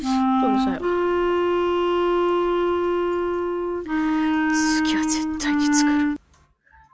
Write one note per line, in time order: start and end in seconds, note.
0.00 0.77 C4
0.79 3.85 F4
3.85 5.39 D#4
5.40 6.16 D4